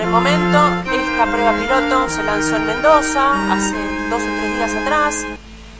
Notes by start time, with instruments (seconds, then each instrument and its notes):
0.00 cello F3, clarinet F4, trumpet A4, violin F5
0.84 cello C4, clarinet D#4, trumpet C5, violin G5
1.04 cello A#3
1.24 cello G#3, violin F5
1.65 cello A#3, clarinet D4, trumpet A#4
2.06 cello D#3, clarinet D#4, violin G5
2.90 cello D#4
3.31 cello G3, violin A#5
3.71 cello G#3, trumpet C5, violin G#5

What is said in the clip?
el momento esta prueba piloto se lanzó en Mendoza hace dos o tres días atrás.